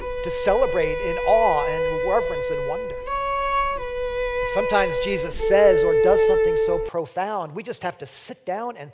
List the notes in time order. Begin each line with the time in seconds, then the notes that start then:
0.00 B4
3.06 C#5
3.77 B4
5.38 A4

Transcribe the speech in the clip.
to celebrate in awe and reverence and wonder. Sometimes Jesus says or does something so profound, we just have to sit down and